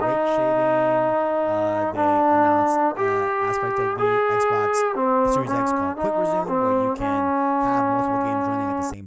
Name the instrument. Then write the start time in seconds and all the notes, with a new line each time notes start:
trombone
0.00 D#4
1.95 D4
2.96 G4
3.99 G#4
4.95 C4
5.47 C#4
5.96 D#4
6.48 C4
6.97 C#4